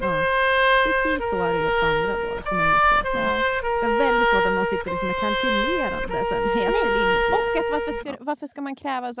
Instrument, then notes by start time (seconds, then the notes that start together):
oboe
0.00 C5
1.19 A#4
2.45 D5
3.04 C5
3.62 A#4
4.86 C5
6.09 A#4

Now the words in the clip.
Ja. Precis så är det väl för andra då, då får man ju utgå från. Ja. Jag har väldigt svårt att någon sitter liksom med kalkylerande. Sen, nej, jag ställer in för Och att varför ska, varför ska man kräva så